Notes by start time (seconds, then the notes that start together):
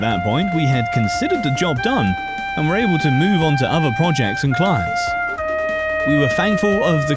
0.00 F5
1.77 G5
4.50 F5
5.37 D#5